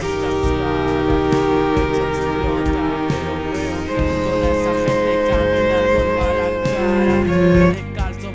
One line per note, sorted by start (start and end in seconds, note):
0.00 3.87 D#3
0.00 6.77 D#4
0.00 3.87 G4
0.00 3.86 A#4
3.86 6.77 G#3
3.86 7.74 G#4
3.86 7.25 C5
6.77 7.25 G3
6.77 7.73 F4
7.25 7.74 F3
7.25 7.74 C#5